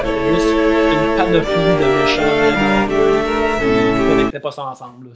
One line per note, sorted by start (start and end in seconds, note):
0.00 1.43 A3
0.00 1.46 E4
0.00 1.46 A4
0.00 1.42 C#5
1.42 2.18 A#3
1.42 3.59 D4
1.42 2.17 G4
1.42 1.78 D5
1.81 2.15 E5
2.15 2.54 A3
2.15 2.54 A4
2.15 2.86 F5
2.55 2.87 G3
2.55 2.89 A#4
2.87 3.58 A3
2.87 3.25 G4
2.87 4.30 E5
3.25 3.59 A#4
3.59 4.30 A2
3.59 4.30 C#4
3.59 3.95 A4
3.97 4.30 G4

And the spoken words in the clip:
Elle avait juste une panoplie de méchants vraiment weird, puis ils connectaient pas ça ensemble.